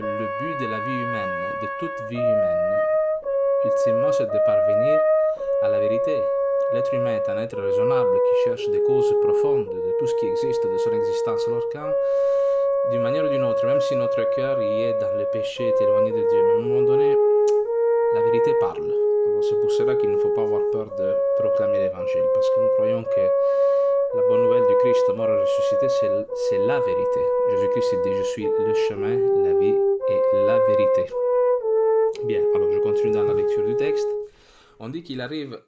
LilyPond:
\new Staff \with { instrumentName = "horn" } { \time 4/4 \tempo 4 = 56 cis''2 dis''4 cis''4 | dis''4 cis''2 b'4 | gis'4 ais'2 cis''4~ | cis''2~ cis''8 c''8 ais'8 gis'8~ |
gis'8 ais'4 gis'2 cis''8~ | cis''8 c''4 cis''4 b'4 cis''8~ | cis''8 b'2 a'8 g'4 | c''4 b'8 a'8 gis'2 | }